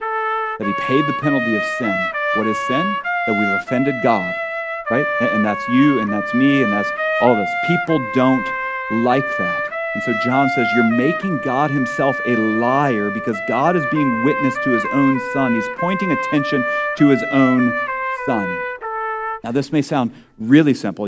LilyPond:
\new Staff \with { instrumentName = "trumpet" } { \time 4/4 \tempo 4 = 99 a'4 cis''4 dis''4 e''8 d''8 | cis''4 f''4 e''2 | d''4 cis''4 d''4. dis''8 | f''4 c''2 d''4 |
e''4 f''4 dis''8 d''4.~ | d''2 e''8 d''8 c''4 | d''8 c''8 b'4 c''4 d''4 | e''4 d''8 c''8 b'4 a'4 | }